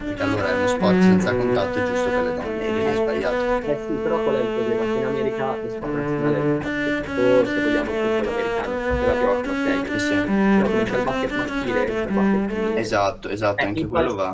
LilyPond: \new Staff \with { instrumentName = "cello" } { \time 4/4 \tempo 4 = 149 d'8 cis'8 b4 fis4 b,4 | b2 a2 | b4 a2.~ | a2~ a8 d4.~ |
d8 d'4 cis'4 d'4 a8~ | a8 ais4 b2 cis'8~ | cis'8 d'4 g4 a8 b8 c'8 | d'8 cis'8 b8 a8 g4 a4 | }